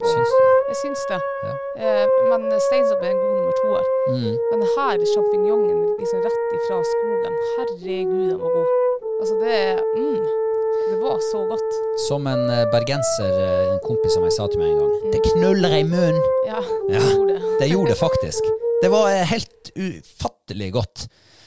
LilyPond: \new Staff \with { instrumentName = "horn" } { \time 4/4 \tempo 4 = 100 ais'8 c''8 cis''2 c''4 | cis''4 c''2 ais'4 | gis'2 ais'2~ | ais'4 fis'4 b'4 a'4~ |
a'1~ | a'8 d''4 e''8 cis''4 a'4 | gis'4 a'4 g'8 c''4 b'16 a'16 | g'4 a'8 ais'8 c''8 a'8 ais'4 | }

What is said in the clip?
og- Syns du det? Jeg syns det. Ja. Eh, men steinsopp er en god nummer toer. Mm. Men her sjampinjongen liksom rett ifra skogen, herregud, den var god. Altså det mm, Det var så godt. Som en eh, bergenser, eh, en kompis av meg, sa til meg en gang. Mm. Det knuller i munnen! Ja, det Ja, gjorde det. Det gjorde det faktisk. Det var helt ufattelig godt.